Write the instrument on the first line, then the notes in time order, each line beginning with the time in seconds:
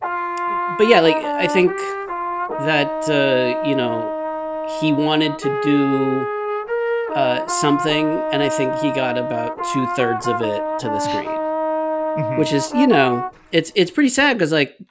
trombone
0.02 F4
1.04 D#4
1.23 D4
1.67 G4
2.08 F4
2.51 D#4
5.41 G#4
6.67 A#4
7.08 D#4
7.47 F4
7.90 D#4
9.58 F4
9.99 F#4
10.23 F4
10.41 D#4
10.83 D4
11.24 D#4
12.71 D4
12.90 F#4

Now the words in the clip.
but yeah, like I think that uh you know he wanted to do uh something and I think he got about two thirds of it to the screen Mhm. which is you know it's it's pretty sad because like